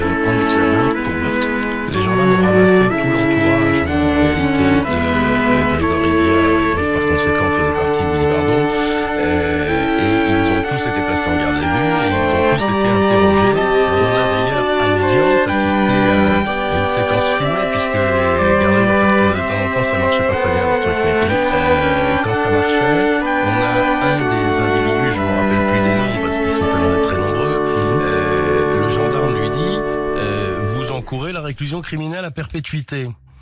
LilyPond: <<
  \new Staff \with { instrumentName = "trumpet" } { \time 4/4 \tempo 4 = 62 a'4 b'4 cis''8 d''8 e''4 | fis''4 e''4 cis''4 d''4 | fis''2 g''4 fis''4 | g''4 ais''4 a''2 |
g''2 e''4 d''4 | e''4 fis''4 g''4 fis''4 | g''4 fis''4 e''4. d''8~ | d''1 | }
  \new Staff \with { instrumentName = "violin" } { \time 4/4 e'2 a'2~ | a'4 b'4 a'2~ | a'1 | ais'8 c''8 d''4 dis''4 d''8 c''8 |
b'4 d''4. c''4 b'8 | c''2 b'4 a'4 | b'4 fis'4 b'4 a'4 | fis'1 | }
  \new Staff \with { instrumentName = "viola" } { \time 4/4 cis'4 b4 fis'4 e'4 | d'8 cis'8 b4 e'4 d'4~ | d'2 e'4 d'4~ | d'4 g'2 fis'4 |
d'4 g'2.~ | g'4 a'4 d'2~ | d'2. cis'4 | a1 | }
  \new Staff \with { instrumentName = "cello" } { \time 4/4 a4 gis4 fis4 cis4 | d4 gis4 a4 d4~ | d4 d'4 cis'4 d'4 | ais8 a8 g4 c'4 d'4 |
g4 b4 c'4 g4 | c'4 b8 a8 b8 cis'8 d'4 | b4 a4 g4 a4 | d1 | }
>>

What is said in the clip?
en examen pour meurtre. Les gendarmes ont ramassé tout l'entourage en réalité de euh, Grégory Viard et donc par conséquent faisait partie Willy Bardon. Euh, et ils ont tous été placés en garde à vue et ils ont tous été interrogés. On a d'ailleurs à l'audience assisté à, une séquence filmée puisque les gardes à vue en fait de temps en temps ça marchait pas très bien leur truc. Mais euh, quand ça marchait on a un des individus je me rappelle plus des noms parce qu'ils sont très nombreux mhm. euh, le gendarme lui dit euh, vous encourez la réclusion criminelle à perpétuité.